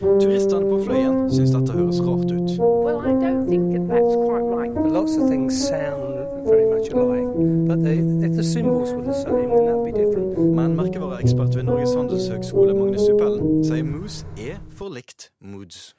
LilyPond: \new Staff \with { instrumentName = "tuba" } { \time 4/4 \tempo 4 = 139 g2 c'4 c4 | f2 ais4 c'4 | f4 ais2 dis'4 | c'4 cis'2 a4 |
b4 e2. | b4 cis'8 b8 ais4 gis8 fis8 | e4 fis4 b,4 b4 | fis4 g4 gis4 dis4 | }